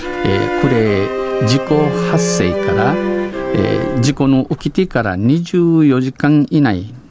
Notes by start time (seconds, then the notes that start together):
0.00 D4 F4 B4 F5
0.84 C4 G4 C5 D#5
1.66 F3 G#4 D5
2.50 G3 G4 B4
2.90 F4
3.31 C3 E4 G4 C5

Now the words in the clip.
えー、クレ事故発生から、えー、事故の起きてから24時間以内、